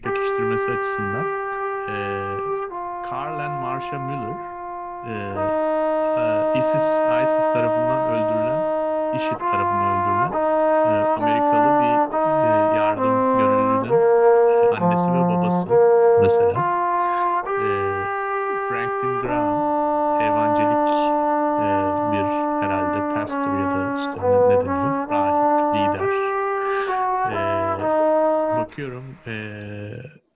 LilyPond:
\new Staff \with { instrumentName = "trombone" } { \time 4/4 \tempo 4 = 67 g'2. f'4~ | f'2 dis'2~ | dis'2~ dis'8 f'4 dis'8~ | dis'8 d'4 dis'4 c'4 ais8~ |
ais8 f4 ais4 f'4 g'8~ | g'4. d'2~ d'8~ | d'2 cis'4 b8 cis'8 | d'4 g'4 fis'8 e'8 dis'4 | }